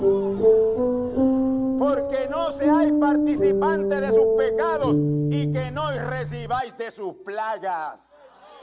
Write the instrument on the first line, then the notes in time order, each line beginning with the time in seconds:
tuba
0.00 G3
0.40 A3
0.76 B3
1.15 C4
1.89 C#4
2.61 D4
3.38 G3
4.07 A3
4.83 D3